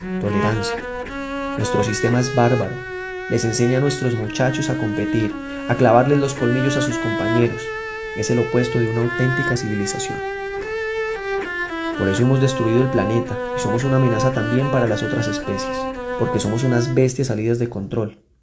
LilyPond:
\new Staff \with { instrumentName = "cello" } { \time 4/4 \tempo 4 = 113 fis8 gis8 ais8 b8 cis'4 b8 fis'8 | gis'4 fis'2. | dis'2 cis'2 | d'4 e'4 a'2~ |
a'4 f'4 g'2 | a'4 g'8 f'8 e'8 d'8 c'4~ | c'4 b4 c'4 d'8 c'8 | d'4 c'4 b4 e'4 | }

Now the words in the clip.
tolerancia. Nuestro sistema es bárbaro. Les enseña a nuestros muchachos a competir, a clavarles los colmillos a sus compañeros. Es el opuesto de una auténtica civilización. Por eso hemos destruido el planeta y somos una amenaza también para las otras especies, porque somos unas bestias salidas de control.